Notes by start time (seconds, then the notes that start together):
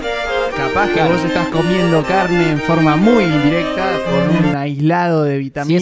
0.00 A#3 A#4 D5 F5
0.24 G#4 C5
0.50 D#4 G4 A#4 G5
0.76 D4 F4
0.92 A4
1.01 C4 D#4 A#4
1.26 C5 A5
1.52 D4 F4 D5 A#5
1.78 A#3 G4
1.91 G#4
2.01 C4 G4 D#5 A5
2.28 D4 F4 F5
2.53 D#4 A#4 G5
2.80 D#5
3.01 A3 C5 F5
3.28 B3 D4 D5
3.53 C4 D#4
3.60 D#5
3.78 G4 C5
4.04 F3 G#4 D5
4.28 D4 B4 D#5
4.41 A4 F5